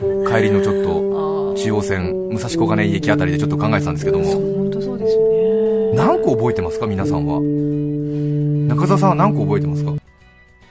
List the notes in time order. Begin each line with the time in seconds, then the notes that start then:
0.00 G3
2.01 F#3
2.50 E3
2.99 D3
4.02 G3
4.99 A3
7.00 D3